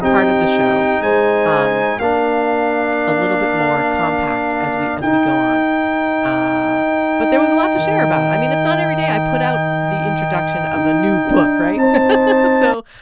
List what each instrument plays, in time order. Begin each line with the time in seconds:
0.00 tuba C4, trombone D#4, horn G4, trumpet G5
1.00 tuba G#3, horn C5, trumpet G#5
1.99 tuba A#3, trombone D4, horn A#4, trumpet F5
5.01 trombone D#4, tuba D#4, trumpet G5
7.76 tuba D#3
10.75 tuba D#4
11.27 tuba D4
11.74 tuba C4, horn C5, trumpet A5